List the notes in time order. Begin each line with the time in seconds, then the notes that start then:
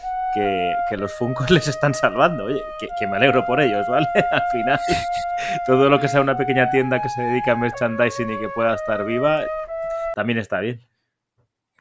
0.00 F#5
0.44 F5
0.95 D#5
2.88 F5
6.29 F#5
6.76 G#5
7.72 C#5
8.69 D#5
9.67 E5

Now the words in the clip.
que, que los Funkos les están salvando. Oye, que, que me alegro por ellos, ¿vale? Al final, todo lo que sea una pequeña tienda que se dedica a merchandising y que pueda estar viva, también está bien.